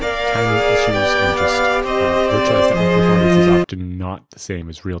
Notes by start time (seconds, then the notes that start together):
0.00 A#3 A#4 D5 F5
0.46 G#4
0.91 B3 G4 G5
1.36 F5
1.83 C4 C5 D#5
2.29 D5
2.73 F3 G#4 D#5
3.20 F4